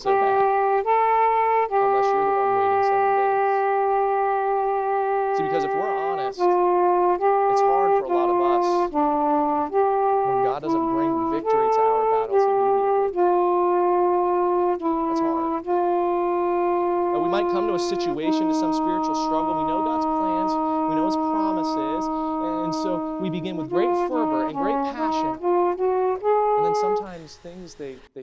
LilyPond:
\new Staff \with { instrumentName = "saxophone" } { \time 4/4 \tempo 4 = 71 g'4 a'4 g'2~ | g'2.~ g'8 f'8~ | f'8 g'4 f'4 d'4 g'8~ | g'8 e'4 a'4 g'4 f'8~ |
f'4. e'4 f'4.~ | f'4. dis'2~ dis'8~ | dis'1 | f'8 dis'8 cis'8 dis'8 f'8 fis'8 gis'4 | }